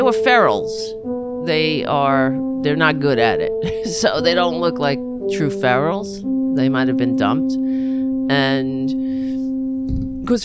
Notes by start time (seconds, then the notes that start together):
0.00 A3
1.03 B3
2.06 C4
3.12 A3
4.17 B3
5.20 G3
6.23 C4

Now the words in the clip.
were ferals, they are they're not good at it. so they don't look like true ferals. They might have been dumped. And because